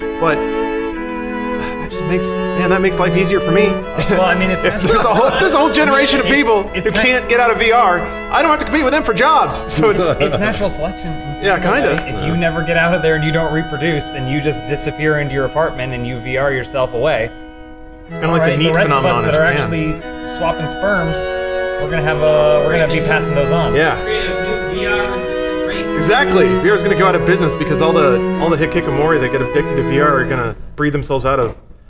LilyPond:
<<
  \new Staff \with { instrumentName = "violin" } { \time 4/4 \tempo 4 = 63 a'4 b'4 cis''4 d''4 | e''4 cis''2 e''4~ | e''2 fis''2~ | fis''1~ |
fis''2. e''4~ | e''4 fis''2 dis''4 | e''4 fis''4 dis''4 e''4 | dis''8 cis''4. b'2 | }
  \new Staff \with { instrumentName = "violin" } { \time 4/4 e'2 a'4 gis'8 a'8 | b'4 a'2 b'4~ | b'4 cis''2 b'4~ | b'1~ |
b'1~ | b'2 cis''4 b'4~ | b'4 cis''4 b'4. ais'8 | b'4. ais'8 fis'4 gis'4 | }
  \new Staff \with { instrumentName = "viola" } { \time 4/4 cis'4 b4 fis'2 | e'1~ | e'2. dis'4~ | dis'1~ |
dis'2. gis'4~ | gis'4 dis'4 fis'2 | gis'4 fis'2 e'8 fis'8 | gis'4 fis'8. e'16 dis'4 e'4 | }
  \new Staff \with { instrumentName = "cello" } { \time 4/4 a4 gis4 fis4 e8 fis8 | gis4 a2 gis4~ | gis4 a2 b4~ | b1~ |
b2. e4~ | e4 b4 ais4 b4 | e4 ais4 b8 dis'8 gis8 fis8 | e4 fis4 b,4 e4 | }
>>